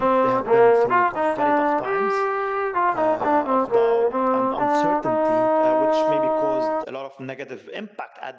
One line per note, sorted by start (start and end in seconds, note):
0.00 0.45 C4
0.46 0.89 A#3
0.89 1.12 F4
1.15 1.37 D#4
1.37 1.83 D4
1.84 2.74 G4
2.74 2.96 F4
2.96 3.19 D#4
3.23 3.45 D4
3.45 3.68 C4
3.68 4.11 A#3
4.11 4.56 C4
4.58 5.03 D4
5.03 6.85 D#4